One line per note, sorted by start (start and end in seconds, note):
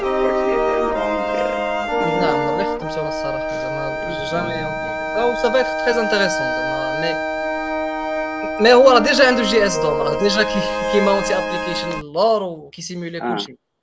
0.00 0.48 C4
0.00 1.86 D#4
0.00 0.92 G4
0.00 0.94 D#5
0.49 0.95 A#3
0.94 1.88 G#3
0.94 1.89 C5
0.94 2.79 F5
1.86 2.80 A#3
1.86 2.78 D4
1.86 9.25 A#4
2.79 7.41 D#3
2.79 12.01 D#4
2.79 10.17 G5
7.41 8.80 D#4
8.82 9.27 D4
9.25 9.72 C4
9.25 12.01 C5
9.72 10.18 A#3
10.17 12.01 G#3
10.17 12.01 G#5